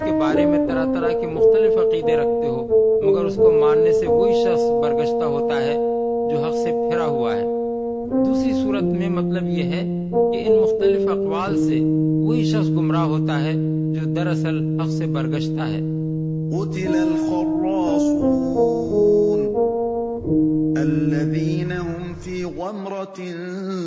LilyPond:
\new Staff \with { instrumentName = "tuba" } { \time 4/4 \tempo 4 = 89 dis'8 d'8 c'8 ais8 a4 ais4 | a8 g8 a4 ais2~ | ais1 | c'4 f2 ais8 a8 |
g4 dis2.~ | dis1~ | dis4 dis'4. d'8 c'8 ais8 | gis4 ais4 dis2 | }